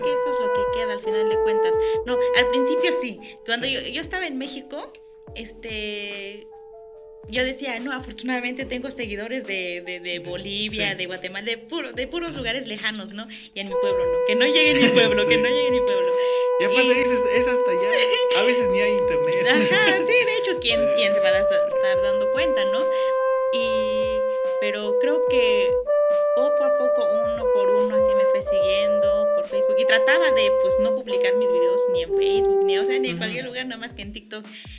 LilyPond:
\new Staff \with { instrumentName = "horn" } { \time 4/4 \tempo 4 = 58 b'4 a'4 b'4 a'4~ | a'1~ | a'1~ | a'4~ a'16 b'2~ b'8.~ |
b'1 | d''4 c''2. | b'4 d''4. b'8 c''8 d''8~ | d''8 c''4. b'4 g'4 | }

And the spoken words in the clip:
que eso es lo que queda al final de cuentas. No, al principio sí. Cuando Sí. Yo, yo estaba en México, este, yo decía, no, afortunadamente tengo seguidores de, de, de Bolivia, Sí. de Guatemala, de, puro, de puros lugares lejanos, ¿no? Y en mi pueblo no, que no llegue mi pueblo, que no llegue mi pueblo. Y aparte Y- dices, es hasta allá. A veces ni hay internet. Ajá, sí, de hecho, ¿quién, quién se va a estar dando cuenta, no? Y, pero creo que poco a poco, uno por uno, así me fue siguiendo por Facebook. Y trataba de, pues, no publicar mis videos ni en Facebook, ni, o sea, ni en cualquier lugar, nada más que en TikTok.